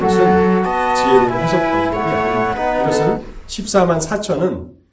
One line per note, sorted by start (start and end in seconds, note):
0.00 0.64 F#3
0.00 1.27 F#4
0.00 0.64 A4
0.00 0.64 F#5
0.64 1.28 B3
0.64 1.27 D#5
0.64 1.28 A5
1.27 2.55 E4
1.27 1.92 E4
1.27 1.92 B4
1.27 1.92 G#5
1.92 2.56 A3
1.92 2.53 C#5
1.92 3.21 F#5
2.53 3.20 B3
2.53 3.20 D#4
2.53 2.85 B4
2.89 3.20 A4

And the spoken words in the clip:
것은 지혜로운 해석 방법이 아닙니다. 이것은 14만 4천은